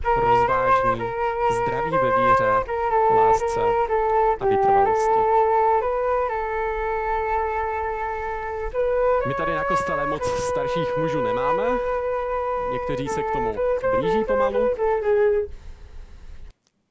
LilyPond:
\new Staff \with { instrumentName = "flute" } { \time 4/4 \tempo 4 = 124 ais'4 c''4 ais'2 | c''4. ais'8 a'4 ais'4 | a'4 g'4 a'2 | b'4 a'2.~ |
a'2 b'4 cis''4~ | cis''4 b'2.~ | b'2. a'4 | b'8 c''8 a'8 c''8 b'8 a'8 gis'4 | }